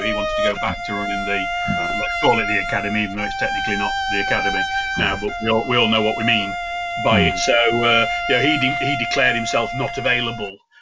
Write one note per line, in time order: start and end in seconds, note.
0.00 0.53 D#5
0.55 3.16 F5
3.16 5.27 G5
5.27 10.50 F5